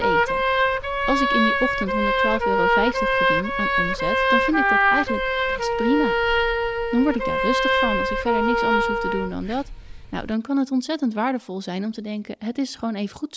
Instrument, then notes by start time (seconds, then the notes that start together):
oboe
0.00 A#4
0.27 C5
0.83 C#5
1.87 C5
2.40 A#4
2.93 C5
3.43 C#5
3.98 C5
4.52 G4
5.06 C5
5.58 A#4
7.19 C5
8.25 A#4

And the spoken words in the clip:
eten. Als ik in die ochtend 112,50 euro verdien aan omzet, dan vind ik dat eigenlijk best prima dan word ik daar rustig van. Als ik verder niks anders hoef te doen dan dat, nou, dan kan het ontzettend waardevol zijn om te denken: het is gewoon even goed